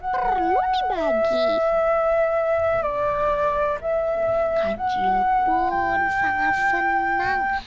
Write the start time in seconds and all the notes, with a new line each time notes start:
0.00 F#5
0.95 E5
2.82 D5
3.81 E5
4.77 F#5
5.70 G5